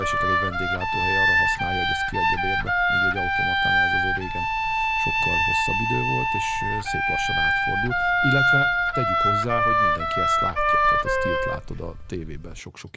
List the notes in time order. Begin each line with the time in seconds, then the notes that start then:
0.00 D5
0.51 F5
0.79 A5
1.58 G5
2.13 A5
2.36 G5
2.65 F5
3.15 G5
4.20 A5
6.85 G5
7.89 F5
8.92 E5
9.48 D5
9.99 E5
10.55 D5
11.05 C5